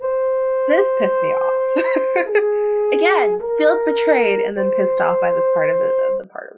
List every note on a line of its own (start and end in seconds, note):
0.00 2.26 C5
2.26 3.39 G#4
3.40 4.53 A#4
4.55 6.24 C5